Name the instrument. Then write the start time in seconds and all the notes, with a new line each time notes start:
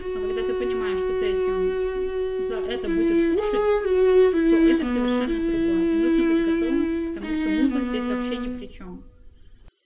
viola
0.00 F#4
2.86 E4
3.38 G#4
3.84 F#4
4.32 E4
4.81 B3
5.27 E4
7.23 D#4
7.69 B3